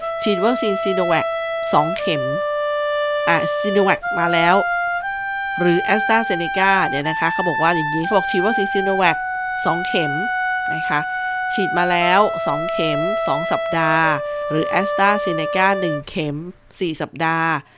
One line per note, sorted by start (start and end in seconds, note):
0.00 1.98 E5
1.98 3.98 D5
4.01 5.01 F5
5.01 7.01 G5
7.02 8.02 A5
8.02 9.02 G5
9.02 12.00 F#5
12.00 14.00 E5
14.02 16.02 D5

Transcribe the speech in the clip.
ฉีดวัคซีนซิโนแวคสองเข็มอะซิโนแวคมาแล้วหรือแอสตราเซเนกาเนี่ยนะคะเขาบอกว่าอย่างนี้เขาบอกฉีดวัคซีนซีโนแวคสองเข็มนะคะ ฉีดมาแล้ว 2 เข็ม 2 สัปดาห์ หรือแอสตราเซเนกา1เข็ม 4 สัปดาห์